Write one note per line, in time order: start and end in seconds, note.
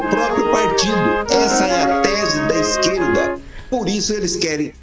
0.00 0.41 G#3
0.00 0.23 D#4
0.00 0.31 C5
0.00 0.32 G#5
0.24 0.66 G#4
0.32 0.41 C#5
0.32 0.80 A#5
0.41 0.83 D#3
0.41 0.72 D#5
0.67 0.85 G4
0.76 0.85 C#5
0.76 1.22 G#5
0.85 1.27 G#3
0.85 1.27 G#4
0.85 1.24 C5
1.24 1.47 A#3
1.24 1.48 C#4
1.24 1.66 A#4
1.24 1.67 F#5
1.47 1.68 C4
1.47 1.68 D#4
1.67 2.10 C#4
1.67 1.79 F4
1.67 1.89 G#4
1.67 2.09 F5
1.80 1.88 F#4
1.88 2.30 G#4
1.88 2.52 C#5
2.10 2.94 G#3
2.10 2.97 D#5
2.31 2.51 D#4
2.51 2.72 G#4
2.51 2.94 C5
2.72 2.93 F#4
2.95 3.38 C#3
2.95 3.38 F4
2.95 3.37 G#4
2.95 3.39 C#5